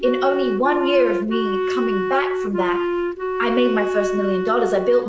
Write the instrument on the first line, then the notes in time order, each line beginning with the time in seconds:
clarinet
0.00 F#4
0.61 F4
1.28 F#4
2.50 F4
3.16 F#4